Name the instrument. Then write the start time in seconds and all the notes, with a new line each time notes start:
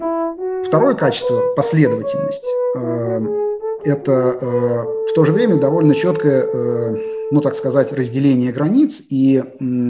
horn
0.00 E4
0.37 F#4
0.99 A#4
1.21 B4
1.59 A#4
1.83 B4
2.00 C#5
2.42 B4
2.81 E4
3.02 F#4
3.20 G#4
3.59 A4
3.80 G#4
4.02 F#4
4.41 B4
4.81 A4